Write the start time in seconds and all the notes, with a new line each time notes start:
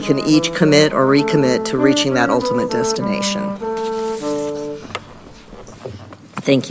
0.00 G#3
0.29 E3
0.59 F#3
0.88 G#3
1.15 A3
1.76 D4
2.09 C#4
2.38 B3
2.68 A3
2.98 G3
3.59 A3
4.19 D3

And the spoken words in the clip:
can each commit or recommit to reaching that ultimate destination. Thank